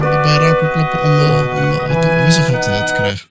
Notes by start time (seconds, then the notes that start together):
0.00 B3 F#4 B4 D5
0.62 D#5
1.29 B2
1.55 F#5
1.78 D#5
1.88 E3 E4 G#5
2.51 B3 D#4 F#5